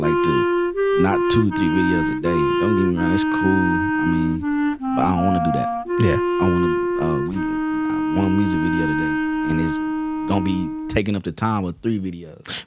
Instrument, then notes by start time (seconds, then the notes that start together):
clarinet
0.00 F4
0.73 G4
1.08 F4
1.48 D#4
2.21 F4
2.93 D#4
4.38 D4
4.79 C4
5.12 A#3
5.85 F4
7.31 D#4